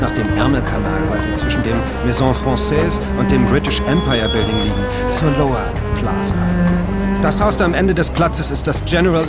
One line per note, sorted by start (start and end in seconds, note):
0.00 0.55 D#4
0.59 1.12 D#3
1.12 1.38 D#4
1.38 1.65 D4
1.68 1.92 C4
1.92 2.19 A#3
2.23 3.03 G#3
3.03 3.58 G3
3.58 4.12 G#3
4.15 4.67 A#3
4.67 5.20 B3
5.20 5.47 C4
5.48 5.75 A#3
5.79 6.04 G#3
6.04 6.31 G3
6.32 6.85 F3
6.85 7.39 G3
7.40 7.95 C3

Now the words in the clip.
nach dem Ärmelkanal, weil sie zwischen dem Maison Française und dem British Empire Building liegen, zur Lower Plaza. Das Haus da am Ende des Platzes ist das General